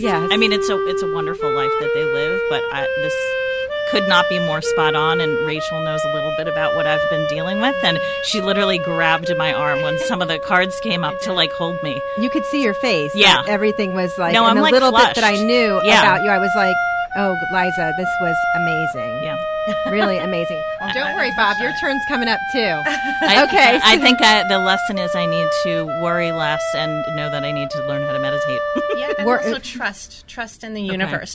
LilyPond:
\new Staff \with { instrumentName = "clarinet" } { \time 4/4 \tempo 4 = 65 g'4. a'8 ais'4 c''4 | d''4 ais'4 dis''4 d''4 | cis''4 dis''8 cis''8 c''4 cis''4~ | cis''1~ |
cis''8 dis''4 f''4 fis''4 f''8~ | f''8 dis''2 gis''4. | g''2 f''4 d''4 | e''2 d''2 | }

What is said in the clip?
Yes. I mean, it's a it's a wonderful life that they live, but I, this could not be more spot on and Rachel knows a little bit about what I've been dealing with and she literally grabbed my arm when some of the cards came up to like hold me. you could see your face. Yeah. Like, everything was like No, I'm, the like, little bit that I flushed. knew Yeah. about you, I was like, Oh, Liza, this was amazing. Yeah. Really amazing. Well, Don't worry, Bob. Your turn's coming up too. I, Okay. I think I, the lesson is I need to worry less and know that I need to learn how to meditate. Yeah, and We're- also trust, trust in the universe.